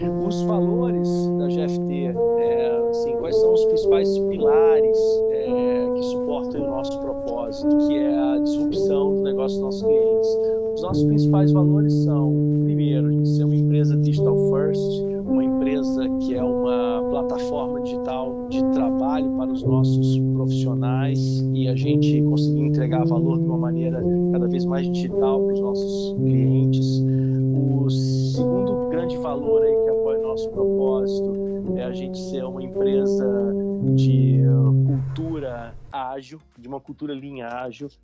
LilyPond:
\new Staff \with { instrumentName = "tuba" } { \time 4/4 \tempo 4 = 55 f2 ais4 a8 g8 | a4 b4 cis'4 d'4 | g4 a4 d2~ | d4 g4 c'4 b4~ |
b4 c'4 c2 | d4 e4 f4 g4 | c2 b4 a4 | g4 fis4 g4 c4 | }